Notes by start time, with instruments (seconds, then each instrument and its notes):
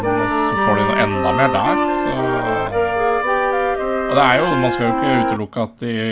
0.00 bassoon A#3, clarinet D4, oboe D5, flute G5
0.17 flute A#5
0.28 bassoon A3
0.54 bassoon G3, clarinet G4
1.09 bassoon C4, oboe D#5, flute A5
1.63 bassoon D4, clarinet F4, oboe D5
1.87 oboe C5
2.15 bassoon D#4, clarinet G4, oboe A#4, flute G5
2.43 clarinet A4, oboe C5
2.69 bassoon A#3, clarinet A#4, oboe D5, flute F5
2.96 clarinet G#4
3.20 bassoon B3, clarinet G4, flute G5
3.52 flute F5
3.76 bassoon C4, oboe C5, flute D#5
4.29 bassoon F4, clarinet F4, flute G#5
4.83 bassoon C4, clarinet E4, flute G5
5.12 oboe A#4